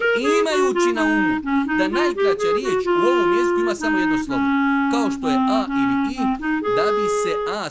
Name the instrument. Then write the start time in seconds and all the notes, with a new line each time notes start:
clarinet
0.00 A#4
0.21 G#4
0.49 F#4
0.72 F4
0.94 D#4
1.43 C#4
1.65 D#4
1.90 F4
2.15 G4
2.36 G#4
2.61 F#4
2.83 F4
3.77 D#4
4.26 C#4
5.19 C4
5.65 C#4
6.13 C4
6.39 D#4
6.61 G#4